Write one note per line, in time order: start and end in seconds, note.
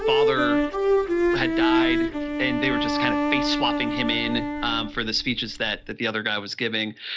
0.00 0.35 A4
0.35 0.70 D4
0.72 1.07 G4
1.08 1.40 F4
1.40 2.10 E4
2.12 4.92 D4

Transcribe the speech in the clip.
Father had died, and they were just kind of face swapping him in um, for the speeches that that the other guy was giving.